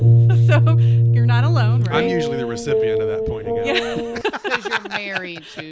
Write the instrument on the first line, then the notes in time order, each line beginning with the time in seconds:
tuba
0.00 A#2
1.90 A#3
2.66 A3
3.45 A#3